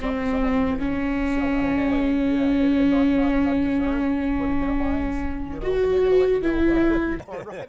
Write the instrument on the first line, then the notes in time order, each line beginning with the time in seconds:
viola
0.00 C4
0.79 C#4
5.62 F#4
6.42 E4